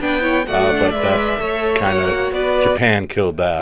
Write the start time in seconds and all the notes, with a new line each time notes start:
0.00 B3 D4 B4 G5
0.20 E4 C#5
0.46 A3 F#4 D5 F#5
0.71 D4
0.90 G#3 B4 E5
1.37 A3 A4 C#5
1.85 A#3 F#4 F#5
2.31 B3 B4 D5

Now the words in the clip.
Uh, but that kind of Japan killed that.